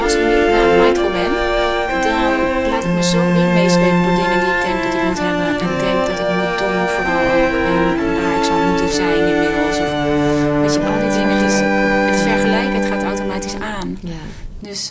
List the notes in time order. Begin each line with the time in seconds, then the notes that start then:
0.00 D4 F4 A4 F5
0.50 C4
0.95 A#3 D5 G5
1.88 C4 E4 C5
2.83 F3 F4 A5
4.21 F4
4.67 E4
5.15 D4 D5
5.63 C4
6.10 A#3 G5
7.02 C4 E4 C5
7.50 A#4
7.96 C#4 A4 A5
8.89 D4 F#5
9.86 D3
10.79 G3 B4 G5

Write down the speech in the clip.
als ik niet nou, mindful ben, dan laat ik me zo weer meeslepen door dingen die ik denk dat ik moet hebben. En Ja. denk dat ik moet doen, vooral ook. En waar ik zou moeten zijn inmiddels. Of weet je, Ja, al die het dingen die. of- het ja. vergelijken, het gaat automatisch aan. ja. Dus.